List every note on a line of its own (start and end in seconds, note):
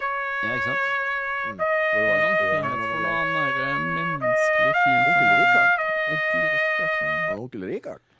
0.00 1.56 C#5
1.58 2.62 D#5
2.62 4.20 C#5
4.20 4.73 D#5
4.73 5.77 F5
5.77 7.35 D#5